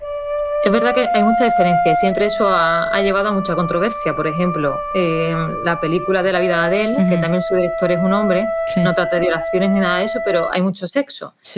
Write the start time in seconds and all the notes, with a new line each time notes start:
0.00 D5
1.04 F5
2.09 E5
3.15 D5
6.30 E5